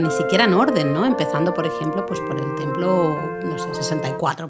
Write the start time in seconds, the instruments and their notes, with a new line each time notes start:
0.00 tuba A3, trombone C4, horn C5, trumpet F5
0.52 trumpet D#5
1.07 tuba A#3, trombone D4, trumpet D5
1.58 trombone F4, horn A#4
2.08 tuba D#3, trombone G4, trumpet C5
2.64 trombone C4
3.15 tuba F3, trombone F4, horn A4
3.72 trombone D#4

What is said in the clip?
ni siquiera en orden, ¿no? Empezando, por ejemplo, pues por el templo, no sé, 64,